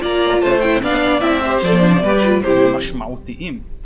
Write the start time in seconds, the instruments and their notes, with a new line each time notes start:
0.00 cello A#3, viola F4, violin D5 A#5
0.41 cello A3, violin C5 A5
0.60 viola E4, violin G5
0.82 cello B3, viola D4, violin D5 F5
1.20 cello C4, viola E4, violin E5
1.43 viola G4, violin C5
1.62 cello F3, viola A4, violin D5
1.79 viola D4
2.02 cello G3, viola G4, violin B4
2.23 viola F4
2.41 cello C3, viola E4, violin G4 C5